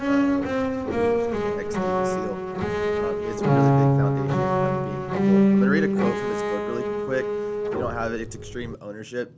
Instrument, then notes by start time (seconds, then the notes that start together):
double bass
0.00 C#4
0.44 C4
0.92 A#3
1.32 G#3
1.75 F#3
2.61 G#3
3.45 C#3
4.31 F#3
5.14 G3
6.02 G#3